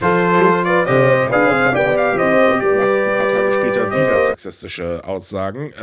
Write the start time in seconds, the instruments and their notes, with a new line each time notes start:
0.00 tuba F3, trombone F4, horn A4, trumpet C5
0.64 horn B4, trumpet D5
0.85 tuba C3, trombone G4, horn C5, trumpet D#5
1.29 tuba D4, trombone G#4, horn B4, trumpet F5
1.50 tuba C4, horn C5
1.71 tuba B3, trombone G4, horn D5, trumpet G5
1.97 trumpet F5
2.15 tuba C4, horn C5, trumpet D#5
2.60 tuba G3, horn B4, trumpet D5
3.90 tuba C4, horn C5, trumpet D#5
4.13 tuba A#3